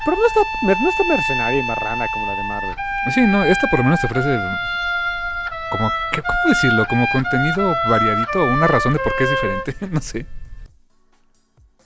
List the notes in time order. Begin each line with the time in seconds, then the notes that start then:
0.00 A5
2.76 G5
4.13 F5
5.50 E5
6.23 F5
6.87 G5
7.23 F5
7.58 E5
8.26 D5
8.96 C5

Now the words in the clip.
pero no está, no está mercenaria y marrana como la de Marvel. Sí, no, esta por lo menos te ofrece como, ¿qué- ¿cómo decirlo? Como contenido variadito o una razón de por qué es diferente, no sé.